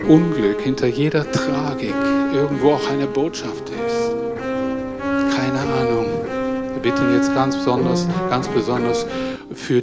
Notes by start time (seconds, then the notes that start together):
0.01 G#3
1.24 C4
1.88 C#4
2.51 G#3
3.75 A#3
4.39 C4
4.99 C#4
5.63 A#3
6.26 C4
6.84 C#4
7.80 F3
8.12 F#3
8.45 G#3
8.78 A#3
9.08 C4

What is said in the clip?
Unglück, hinter jeder Tragik irgendwo auch eine Botschaft ist. Keine Ahnung. Wir bitten jetzt ganz besonders, ganz besonders für